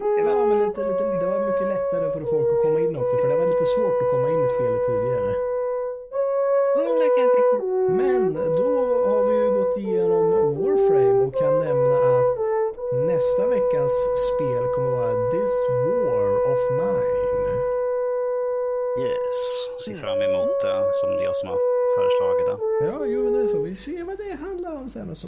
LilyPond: \new Staff \with { instrumentName = "horn" } { \time 4/4 \tempo 4 = 81 gis'4 cis''2 ais'4 | b'1~ | b'16 cis''4 b'4 fis'4 b'8.~ | b'4~ b'16 a'4 g'4 c''8 b'16~ |
b'8. a'8 b'2~ b'8.~ | b'1~ | b'2. cis''4~ | cis''4 b'4. a'8 gis'4 | }